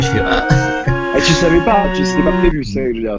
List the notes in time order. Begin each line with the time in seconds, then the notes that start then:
0.00 A#3 C#4 A#4 F#5
0.38 D#4 C5
0.84 C#4 F4 C#5 G#5
1.68 F#3 F#4 A#5
2.11 F4